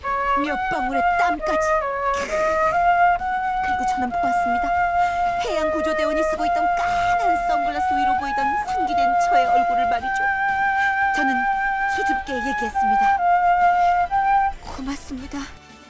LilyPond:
\new Staff \with { instrumentName = "flute" } { \time 4/4 \tempo 4 = 132 cis''4 fis''4 f''4 dis''4 | cis''4 dis''4 f''4 fis''4~ | fis''4 f''2. | dis''2 f''2~ |
f''4 fis''4 gis''4 fis''8 f''8~ | f''2 g''2~ | g''2. gis''4 | g''4 f''2 g''4 | }